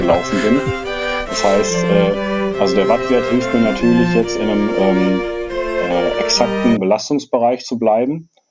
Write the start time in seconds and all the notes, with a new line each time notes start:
0.00 C3 G4 C5 E5
0.43 C4
0.65 F5
0.83 B3 D5 G5
1.26 A3 A4 C5 E5
1.48 G3
1.69 F3 D5
2.11 G3 G4 B4
2.52 C3 C5 E5
2.94 C4
3.18 A#3
3.37 A3 C4 F5
3.61 G3
3.79 F3 F4 A5
4.20 A#3 A#4 D5
5.48 A3 C5
5.90 A#3 A#4 D5
6.15 A3
6.32 G3 G4 D#5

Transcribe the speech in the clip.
gelaufen bin. Das heißt, äh, also der Wattwert hilft mir natürlich jetzt in einem ähm, äh, exakten Belastungsbereich zu bleiben.